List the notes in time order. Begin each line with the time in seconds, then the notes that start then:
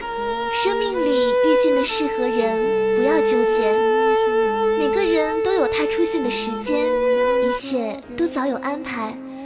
0.00 A#4
0.93 B4
1.88 A4
6.65 B4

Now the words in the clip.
生命里遇见的适合人，不要纠结。每个人都有他出现的时间，一切都早有安排。